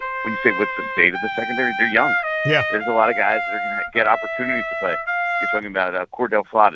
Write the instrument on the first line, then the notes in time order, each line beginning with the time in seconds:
trumpet
0.00 C5
1.13 G5
1.95 F5
2.23 D#5
2.79 F5
3.94 E5
5.06 F5